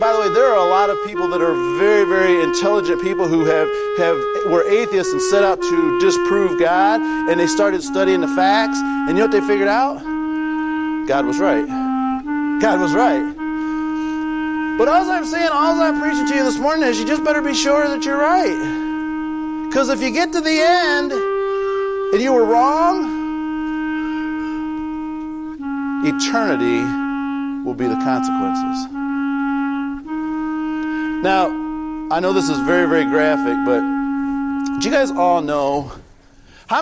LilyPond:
\new Staff \with { instrumentName = "clarinet" } { \time 4/4 \tempo 4 = 54 gis'4 f'2 gis'4~ | gis'8 fis'8 f'4 dis'4 cis'4~ | cis'4 dis'4 d'8 c'8 d'4 | dis'2 d'4 dis'4~ |
dis'2~ dis'8 f'8 g'4 | dis'2. cis'4~ | cis'4 c'4 cis'4 dis'4~ | dis'4 cis'2. | }